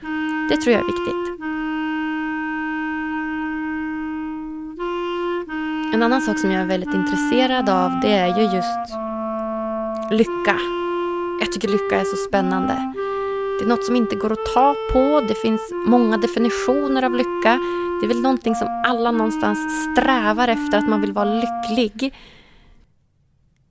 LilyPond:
\new Staff \with { instrumentName = "clarinet" } { \time 4/4 \tempo 4 = 88 dis'4 f'4 dis'2~ | dis'2. f'4 | dis'2 d'4 c'4 | ais4 a2 f'4~ |
f'4 g'4 c'4 g'4~ | g'4 a'2 f'4 | g'4 f'2 ais4 | dis'2 d'4 ais4 | }